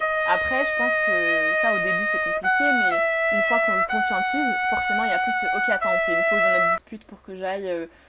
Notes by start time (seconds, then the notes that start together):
0.00 D#5
2.42 F#5
2.91 E5
3.88 F#5
5.80 E5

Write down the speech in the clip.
Après, je pense que ça, au début, c'est compliqué, mais une fois qu'on le conscientise, forcément, il y a plus ok, attends, on fait une pause dans notre dispute pour que j'aille euh,